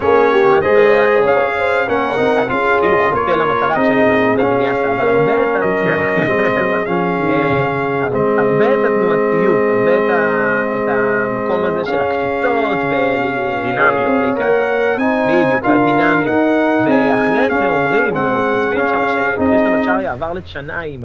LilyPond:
<<
  \new Staff \with { instrumentName = "trumpet" } { \time 4/4 \tempo 4 = 96 cis''4 dis''4 f''4 fis''4 | f''8 dis''8 cis''4 dis''4 f''4~ | f''4 dis''2 f''4~ | f''4 dis''2.~ |
dis''2. f''4~ | f''2. fis''4 | gis''4 f''4 fis''4 gis''4 | f''4 fis''4 f''4 dis''4 | }
  \new Staff \with { instrumentName = "horn" } { \time 4/4 gis'8 g'8 c''4 cis''8 c''8 ais'4 | gis'4 ais'4 gis'2 | ais'2 gis'2~ | gis'1~ |
gis'1~ | gis'2 cis''2 | c''4 ais'2 gis'4~ | gis'1 | }
  \new Staff \with { instrumentName = "trombone" } { \time 4/4 cis'4 gis'2 cis'8 dis'8 | f'2 dis'4 cis'4~ | cis'2 c'4 cis'4~ | cis'4 c'2.~ |
c'2. cis'4~ | cis'2 gis'4 ais'4 | dis'4 f'4 dis'2 | cis'4 c'4 cis'4 dis'4 | }
  \new Staff \with { instrumentName = "tuba" } { \time 4/4 ais4 gis4 cis'4 ais8 c'8 | cis'4 ais4 c'4 cis'4 | ais4 fis4 gis8 fis8 f8 dis8 | cis4 gis2.~ |
gis2. cis'4~ | cis'2~ cis'8 c'8 ais4 | c'4 d'4 dis'4 c'4 | cis'4 gis4 cis'4 c'4 | }
>>